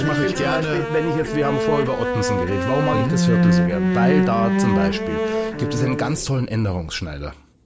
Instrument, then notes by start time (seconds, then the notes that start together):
cello
0.00 D4
0.35 C4
0.63 A#3
1.26 A3
1.86 B3
2.48 C4
3.09 F3
3.71 F#3
4.30 G3
4.91 A3
5.53 D3